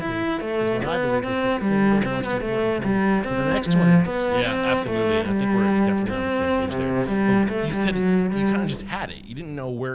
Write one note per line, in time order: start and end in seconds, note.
0.00 0.40 E4
0.40 0.81 A3
0.84 1.23 B3
1.23 1.61 C4
1.61 2.01 G3
2.04 2.24 C4
2.24 2.41 B3
2.41 2.81 A3
2.84 3.24 G3
3.24 3.64 C4
3.66 4.05 F3
4.05 4.45 B3
4.45 4.86 C4
4.86 5.25 A3
5.25 6.06 G3
6.09 6.69 C4
6.69 7.07 C3
7.07 7.47 G3
7.48 7.69 A3
7.72 7.91 G3
7.91 8.30 F#3
8.30 8.71 G3